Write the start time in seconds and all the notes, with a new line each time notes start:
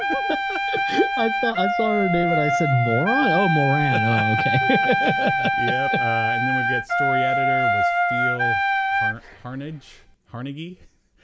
0.00 G5
1.54 F5
3.06 G5
6.89 F5
8.38 G5